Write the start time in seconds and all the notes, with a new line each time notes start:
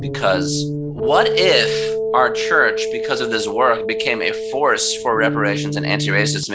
0.00 C#3
0.31 D3
0.98 A3
5.14 D3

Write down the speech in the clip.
because what if our church, because of this work, became a force for reparations and anti racism